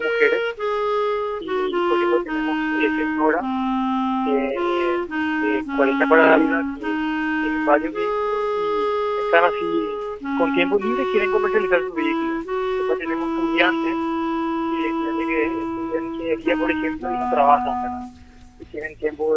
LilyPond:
\new Staff \with { instrumentName = "clarinet" } { \time 4/4 \tempo 4 = 106 ais'4 gis'4. fis'8 f'4 | dis'2 c'2 | f'4 dis'4 cis'2 | dis'2 gis'2~ |
gis'2 cis'4 fis'4~ | fis'4 e'4 fis'4 e'4~ | e'1~ | e'4 dis'4 b2 | }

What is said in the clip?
mujeres y por ejemplo tenemos eh, señora de 40 para arriba que tienen varios vehículos y están así con tiempo libre quieren comercializar sus vehículos. Después tenemos estudiantes, estudiantes que estudian ingeniería por ejemplo y no trabajan, ¿verdad? Y tienen tiempo